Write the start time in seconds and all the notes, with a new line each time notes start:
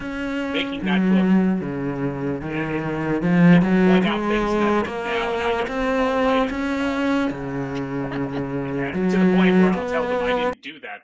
0.00 C#4
0.81 F#3
1.60 C#3
2.41 D#3
3.21 F3
3.62 F#3
4.04 G#3
4.85 A#3
5.68 C4
6.50 C#4
7.30 C#3
8.93 F#3
9.73 B3